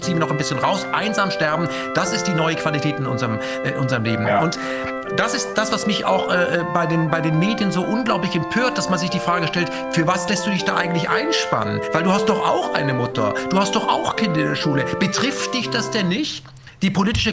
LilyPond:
<<
  \new Staff \with { instrumentName = "trumpet" } { \time 4/4 \tempo 4 = 119 e''4. f''8 g''4 e''4 | f''4 g''4 e''2 | f''4 e''4 d''4 e''4 | f''8 g''8 a''4 g''2 |
a''2 g''2 | a''4 g''8 f''8 e''8 f''8 e''4 | c''4 d''4 e''8 f''8 g''4 | f''8 e''8 d''2 c''4 | }
  \new Staff \with { instrumentName = "horn" } { \time 4/4 c''2 d''4 c''4~ | c''4 d''4 c''2 | d''4 c''4 b'4 c''4~ | c''1~ |
c''4 d''2 c''4~ | c''4 b'4 c''4 b'4 | a'4 g'2. | c''2 b'4 g'4 | }
  \new Staff \with { instrumentName = "trombone" } { \time 4/4 g'1 | a'4 g'2.~ | g'1 | c'4 f'4 e'8 f'8 g'8 e'8 |
f'2. e'4 | f'8 e'8 d'4 a'4 e'4~ | e'4 d'4 c'4 d'4 | c'4 a'4 g'8 f'8 e'4 | }
  \new Staff \with { instrumentName = "tuba" } { \time 4/4 c4 c'4 b4 c'4 | f4 b4 c'2 | b4 c'4 g4 c'8 ais8 | a8 g8 f4 c'8 d'8 e'8 c'8 |
f'8 e'8 d'8 c'8 ais8 g8 c'4 | f4 g4 a4 gis4 | a4 b4 c'4 b4 | a8 g8 f4 g4 c4 | }
>>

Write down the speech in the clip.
ziehen wir noch ein bisschen raus, einsam sterben. Das ist die neue Qualität in unserem, äh, unserem Leben. Ja. Und das ist das, was mich auch äh, äh, bei, den, bei den Medien so unglaublich empört, dass man sich die Frage stellt, für was lässt du dich da eigentlich einspannen? Weil du hast doch auch eine Mutter, du hast doch auch Kinder in der Schule. Betrifft dich das denn nicht? Die politische